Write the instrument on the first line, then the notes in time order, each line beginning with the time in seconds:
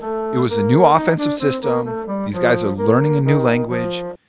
bassoon
0.00 A3
0.49 A#3
0.94 D#4
1.17 D4
1.39 C4
1.61 A#3
1.84 A3
2.06 G3
2.32 F3
2.76 A#3
3.24 D#3
3.68 F3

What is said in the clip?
It was a new offensive system. These guys are learning a new language,